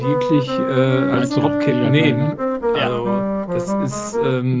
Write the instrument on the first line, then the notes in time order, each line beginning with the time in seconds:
bassoon
0.00 B3
0.46 C4
0.86 C#4
1.28 D4
2.37 C4
2.61 A#3
2.78 G#3
3.04 G3
3.46 F3
3.66 G3
3.90 G#3
4.11 A#3